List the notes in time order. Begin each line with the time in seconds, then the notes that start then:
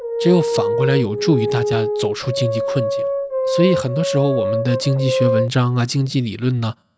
0.00 A#4
1.06 G#4
2.20 C#5
3.29 C5
3.85 C#5
4.67 C5
4.82 C#5
4.96 C5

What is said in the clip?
只有反过来有助于大家走出经济困境。所以，很多时候我们的经济学文章啊、经济理论呢，